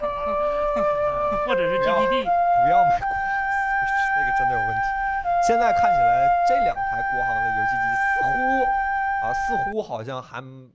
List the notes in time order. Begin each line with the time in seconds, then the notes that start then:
0.00 D5
1.48 C5
2.24 F5
3.00 G5
5.23 F5
6.74 G5